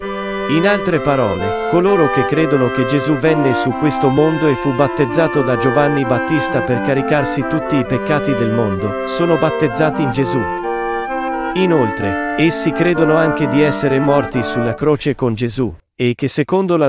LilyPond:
<<
  \new Staff \with { instrumentName = "flute" } { \time 4/4 \tempo 4 = 130 d''2 e''4 f''4 | g''4 e''2 f''4 | g''4 a''2. | g''2. f''4 |
e''4 d''2 e''4~ | e''4 f''8 g''8 a''4 g''4~ | g''4 a''4 f''4 e''4 | d''4 e''2 d''4 | }
  \new Staff \with { instrumentName = "oboe" } { \time 4/4 b'2 c''2 | d''4 c''2 ais'4 | c''2. d''4~ | d''4 c''4. b'8 a'4 |
g'8 a'8 b'2 c''4~ | c''4. ais'8 a'4 d''4 | c''8 ais'8 a'2~ a'8 g'8 | f'4 ais'4 a'8 g'8 fis'4 | }
  \new Staff \with { instrumentName = "clarinet" } { \time 4/4 g'2. a'4 | g'2. f'4 | c'4 f'2.~ | f'4 e'4. d'8 c'8 d'8 |
e'8 fis'8 g'2.~ | g'4 c'4 f'2 | e'2 d'4 cis'4 | d'2 cis'4 a4 | }
  \new Staff \with { instrumentName = "bassoon" } { \time 4/4 g2 c'8 b8 a4 | b4 c'2 d'4 | e'4 f'4. e'8 d'8 c'8 | ais4 c'4 f8 g8 a8 b8 |
c'4 g2 c'4~ | c'8 ais8 a8 g8 f4 ais4 | c'4 cis'4 d'4 a4 | ais8 a8 g4 a4 d4 | }
>>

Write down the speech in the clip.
In altre parole, coloro che credono che Gesù venne su questo mondo e fu battezzato da Giovanni Battista per caricarsi tutti i peccati del mondo, sono battezzati in Gesù. Inoltre, Essi credono anche di essere morti sulla croce con Gesù, e che secondo la